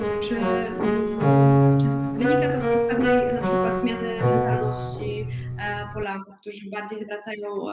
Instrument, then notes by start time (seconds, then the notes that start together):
double bass
0.00 G#3
0.40 F#3
0.83 G#3
1.21 C#3
2.21 B3
2.60 A#3
3.02 B3
3.41 F#3
4.21 B2